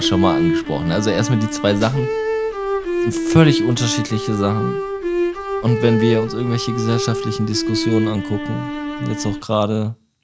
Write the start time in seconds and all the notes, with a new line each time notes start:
0.00 E4
0.65 D4
1.93 A4
2.52 G4
2.84 F4
3.12 E4
3.76 D4
4.09 G4
5.02 F4
5.34 G4
5.65 A4
6.26 G4
7.52 E4
8.14 D4